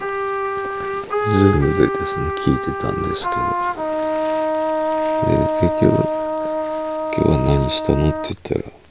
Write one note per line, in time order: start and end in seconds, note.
0.00 1.05 G4
1.10 1.60 G#4
1.60 3.21 G4
3.23 3.76 F4
3.76 8.31 D#4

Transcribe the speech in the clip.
ズームでですね聞いてたんですけどで結局今日は何したのって言ったら